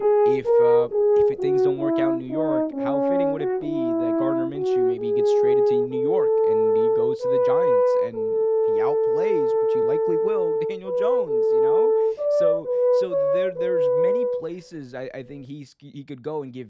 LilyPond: \new Staff \with { instrumentName = "horn" } { \time 4/4 \tempo 4 = 133 gis'4 ais'4 gis'4 fis'4 | e'4 dis'4 cis'4. fis'8 | e'2 fis'4 gis'4~ | gis'4 a'2. |
b'2 a'2~ | a'1 | b'4 a'2 d''4 | b'4 cis''4 b'2 | }